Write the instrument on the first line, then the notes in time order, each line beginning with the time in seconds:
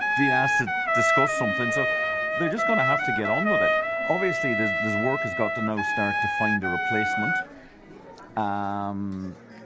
trumpet
0.00 G#5
0.66 F#5
0.86 E5
1.27 D#5
2.57 E5
2.98 F#5
3.23 E5
3.44 D#5
3.82 E5
5.76 G#5
6.62 F#5